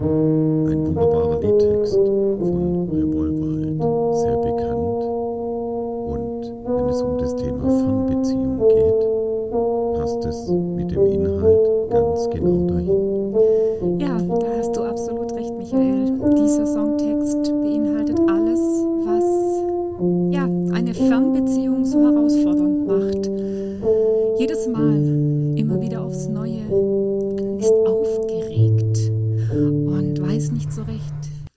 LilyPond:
\new Staff \with { instrumentName = "tuba" } { \time 4/4 \tempo 4 = 63 dis4 ais8 gis8 g8 f8 dis4 | ais2. b4 | c'4 a4 ais4 f8 g8 | a8 ais8 f8 g8 a8 f8 ais4~ |
ais8 c'8 d'2 e'4 | f'4 f4 c'4 d'4 | g4 a4 d4 fis4 | g4 a4 a,4 d4 | }